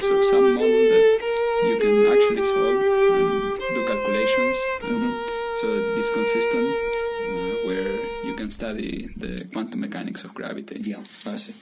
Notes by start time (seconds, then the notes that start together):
0.00 G4
0.59 A4
1.21 A#4
1.79 G#4
2.37 G4
3.59 C5
4.79 A#4